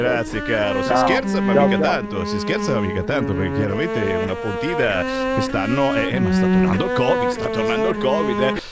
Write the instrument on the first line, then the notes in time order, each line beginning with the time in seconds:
cello
0.00 D#4
0.33 D4
0.62 C4
1.22 G3
1.85 G#3
3.08 C#3
3.68 A3
4.28 A#3
4.93 C4
5.49 C#4
6.12 F#3
6.76 B3
7.36 A3
7.95 G#3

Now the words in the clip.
grazie caro. Si Ciao. scherza ma Ciao, mica ciao. tanto, si scherza ma mica tanto perché chiaramente una pontina quest'anno, eh, eh, ma sta tornando il Covid, sta tornando il Covid. eh.